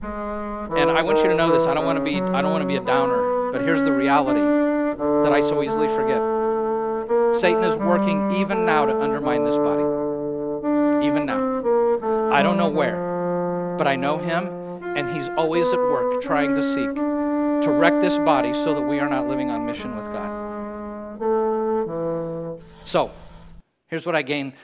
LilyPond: \new Staff \with { instrumentName = "bassoon" } { \time 4/4 \tempo 4 = 85 gis4 e8 dis8 e8 cis8 fis4 | b4 cis'4 d'4 d4 | a2 ais8 a8 g4 | a4 d2 d'4 |
c'8 ais8 a8 g8 f2~ | f4 f'4 b4 cis'4 | d'1 | gis2 a4 e4 | }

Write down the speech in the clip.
And I want you to know this. I don't want to be, I don't want to be a downer, but here's the reality that I so easily forget. Satan is working even now to undermine this body. Even now. I don't know where, but I know him, and he's always at work trying to seek to wreck this body so that we are not living on mission with God. So, here's what I gain.